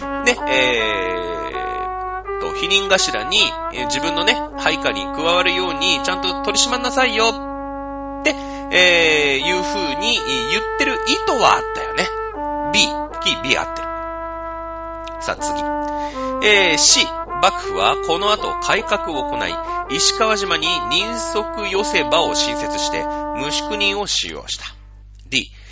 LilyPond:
\new Staff \with { instrumentName = "trombone" } { \time 4/4 \tempo 4 = 80 cis'8 d'8 e'4 fis'4 g'4 | fis'8 e'8 d'4 cis'2~ | cis'1~ | cis'8 d'4 a'2~ a'8~ |
a'8 d'4 e'2~ e'8~ | e'8 d'4 c'8 d'8 e'8 f'8 g'8~ | g'8 f'8 e'8 d'8 e'16 f'16 g'4 f'8 | e'4 d'2. | }